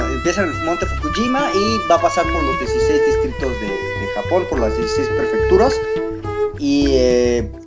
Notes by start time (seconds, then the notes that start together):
0.00 E5
1.02 D5
1.99 C#5
2.64 A4
3.30 B4
4.56 A4
6.23 G#4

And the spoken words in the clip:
Empieza en el monte Fukujima y va a pasar por los 16 distritos de, Japón, por las 16 prefecturas. Y eh,